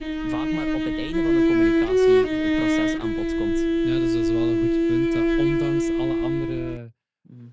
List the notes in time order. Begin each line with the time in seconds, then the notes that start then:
0.00 D#4
1.12 E4
1.88 F#4
2.24 D#4
3.02 E4